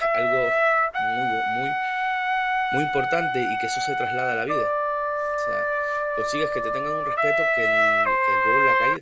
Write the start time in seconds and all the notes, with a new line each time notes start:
0.00 E5
0.94 F#5
4.48 D5
7.16 E5
8.05 C5